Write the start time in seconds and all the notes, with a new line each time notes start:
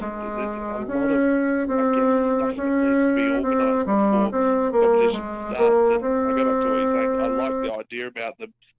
0.00 G#3
0.87 C#4
1.67 C4
2.56 C#4
3.42 C4
3.86 G3
4.31 C4
4.72 A#3
5.12 G#3
5.57 A#3
6.00 C4